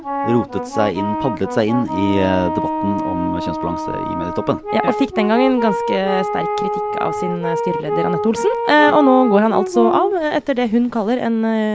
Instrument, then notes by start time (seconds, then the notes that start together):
saxophone
0.00 C#4
0.47 B3
0.68 C#4
0.91 D#4
1.40 B3
1.63 C#4
1.85 D#4
4.62 G#4
5.09 F#4
5.30 G#4
5.54 A#4
6.01 G#4
7.38 A#4
7.83 G#4
8.32 A#4
8.75 G#4
9.47 F#4
9.69 F4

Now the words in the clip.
rotet seg inn, padlet seg inn i eh, debatten om kjønnsbalanse i medietoppen. ja, og fikk den gangen ganske sterk kritikk av sin eh, styreleder Anette Olsen. Eh, og nå går han altså av etter det hun kaller en